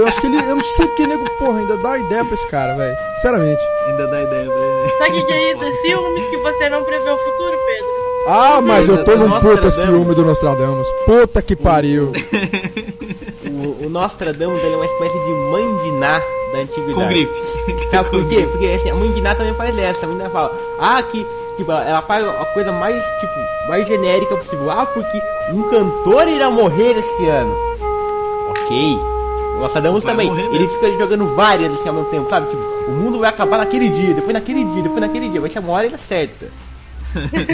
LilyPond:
\new Staff \with { instrumentName = "saxophone" } { \time 4/4 \tempo 4 = 54 ais'2~ ais'16 f''16 dis''8 d''4 | c''4 b'4 c''4 b'8 c''8 | d''4 c''4 ais'2~ | ais'4 c''2 ais'4~ |
ais'1 | dis''4. c''8 cis''8 dis''8 gis'4 | ais'4 gis'2 ais'4 | gis'2 g'4 dis'4 | }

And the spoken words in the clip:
Eu acho que ele. Eu não sei porque nego, porra, ainda dá ideia pra esse cara, velho. Sinceramente. Ainda dá ideia pra ele, né? Sabe o que, que é isso? É ciúmes que você não prevê o futuro, Pedro? Ah, mas eu tô num puta ciúme do Nostradamus. Puta que pariu. O, o Nostradamus ele é uma espécie de mãe de Ná da antiguidade. Com grife. Sabe por quê? Porque assim, a mãe de Ná também faz essa. A menina fala, ah, que. Tipo, ela- faz a coisa mais, tipo, mais genérica possível. Ah, porque um cantor irá morrer esse ano. Ok. O Nostradamus Vai também. Ele fica jogando várias assim ao mesmo tempo, sabe? Tipo, o mundo vai acabar naquele dia, depois naquele dia, depois naquele dia. Vai ser uma hora ele acerta.